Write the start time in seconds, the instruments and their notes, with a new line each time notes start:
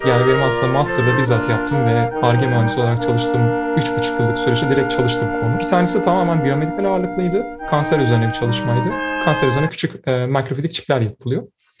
0.00 bassoon D#3, clarinet G4, oboe A#4, flute D#5
0.39 bassoon A#3, clarinet F4, flute D5
0.84 bassoon F3, oboe A4, flute C5
1.06 clarinet D#4
1.25 bassoon A#2, clarinet D4, oboe F4, flute A#4
1.69 bassoon A#3, oboe A#4, flute F5
2.09 bassoon D#3, clarinet D#4, flute G5
2.34 bassoon F3
2.52 bassoon G3
2.75 bassoon D#3
2.94 bassoon A#3, clarinet D4, flute F5
7.58 bassoon D#4, clarinet D#4, flute G5
8.43 bassoon G3, flute A#5
8.89 bassoon G#3, oboe C5, flute G#5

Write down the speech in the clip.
Yani benim aslında master'da bizzat yaptım ve ARGE mühendisi olarak çalıştığım 3,5 yıllık süreçte direkt çalıştım konu. Bir tanesi tamamen biyomedikal ağırlıklıydı. Kanser üzerine bir çalışmaydı. Kanser üzerine küçük e, mikrofluidik çipler yapılıyor.